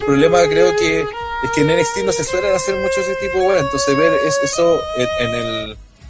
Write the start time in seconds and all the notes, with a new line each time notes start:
0.00 G#4
1.12 A#4
2.26 C5
3.40 C#5
4.53 D#5